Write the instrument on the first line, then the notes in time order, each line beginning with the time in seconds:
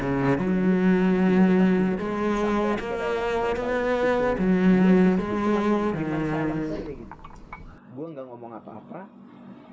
cello
0.00 C#3
0.38 F#3
1.98 G#3
2.79 A#3
3.56 B3
4.38 F#3
5.18 G#3
5.94 D#3